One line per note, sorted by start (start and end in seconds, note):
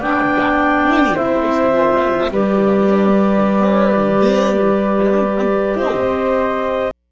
0.00 1.15 B3
0.00 1.15 D4
0.00 1.14 D5
0.00 1.16 G5
1.14 2.29 C4
1.14 1.72 E4
1.14 2.30 C5
1.14 2.31 E5
1.72 2.30 F4
2.29 5.75 G3
2.29 6.91 G4
2.29 5.77 B4
2.29 5.79 D5
5.76 6.91 C4
5.76 6.91 C5
5.76 6.91 D#5